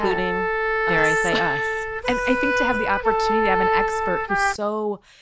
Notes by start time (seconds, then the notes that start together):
0.00 A4
2.03 B4
3.03 A4
4.28 G4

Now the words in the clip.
including, dare I say, us. and I think to have the opportunity to have an expert who's so